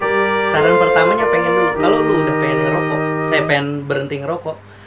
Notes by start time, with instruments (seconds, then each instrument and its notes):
0.00 tuba G3, trombone G4, horn A#4, trumpet D5
0.54 tuba A3, trombone F4, trumpet F5
0.61 horn C5
1.17 tuba A#3, horn A#4, trumpet D5
1.74 tuba D#3, trombone G4, trumpet D#5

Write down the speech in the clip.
saran pertamanya pengen dulu. Kalau lu udah pengen ngerokok eh pengen berhenti ngerokok